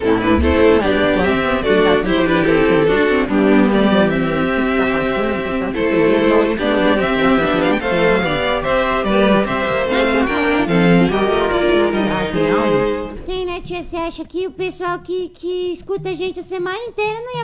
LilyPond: <<
  \new Staff \with { instrumentName = "violin" } { \time 4/4 \tempo 4 = 146 a'8 b'8 c''4 d''4 e''4 | d''4 c''8 b'8 a'2 | g'4 d''4 e''2~ | e''2 c''2 |
d''4 e''4. f''16 g''16 f''4~ | f''4 e''4 d''4 e''4 | f''4 g''4 f''4 dis''4 | d''4 dis''4 c''2 | }
  \new Staff \with { instrumentName = "violin" } { \time 4/4 e'4 a'4 g'2 | fis'4 g'2 fis'4 | d'4 g'2.~ | g'2 a'2 |
g'2. c''4 | d''4 c''4 b'4 c''4~ | c''4 ais'4 a'4 ais'4~ | ais'2 gis'2 | }
  \new Staff \with { instrumentName = "viola" } { \time 4/4 c'8 d'8 e'4 d'4 c'8 b8 | a4 e'2 d'8 c'8 | b2 c'2~ | c'2 e'2 |
d'4 c'4 d'4 a'4 | g'1 | c'4 d'4 c'4 g'4 | f'4 dis'2. | }
  \new Staff \with { instrumentName = "cello" } { \time 4/4 a,4 a4 b4 c'4 | d'4 e'8 d'8 c'4 d'4 | g2 c'2~ | c'2 a2 |
b4 c'4 b4 a4 | b4 c'4 g4 c'8 ais8 | a4 ais4 f4 g8 a8 | ais8 gis8 g8 dis8 gis2 | }
>>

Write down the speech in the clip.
Tá linda demais a escola. Quem tá acompanhando aí também, a gente vai falando ao longo aí o que que tá passando, o que que tá sucedendo. Maurício mandando foto aqui, aí sim, hein, Maurício? Que isso? Não, tia, é, tem um áudio aqui. Ah, tem áudio? Tem, né, tia? Você acha que o pessoal que, que escuta a gente a semana inteira não ia